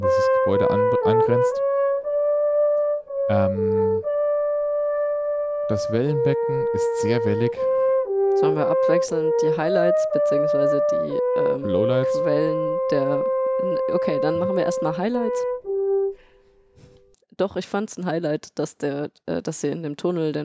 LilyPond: \new Staff \with { instrumentName = "horn" } { \time 4/4 \tempo 4 = 119 c''4 b'4 a'8 b'8 cis''4 | d''2 cis''4 a'4 | d''1 | ais'2. c''4 |
g'4 c''4 ais'4 dis''4 | d''2 b'4 c''4~ | c''1~ | c''2 b'4 g'4 | }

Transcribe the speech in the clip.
dieses Gebäude an, angrenzt. Ähm, das Wellenbecken ist sehr wellig. Sollen wir abwechselnd die Highlights bzw. die ähm, Lowlights? Quellen der. Okay, dann machen wir erstmal Highlights. Doch, ich fand es ein Highlight, dass der, äh, dass sie in dem Tunnel, der